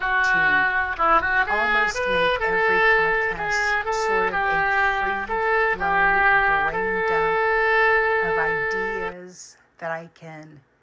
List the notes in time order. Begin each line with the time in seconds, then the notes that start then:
0.00 F#4
0.98 E4
1.21 F#4
1.46 G#4
1.94 B4
2.39 A4
3.37 G#4
3.84 A4
4.31 G4
5.28 A4
5.79 G4
6.72 A4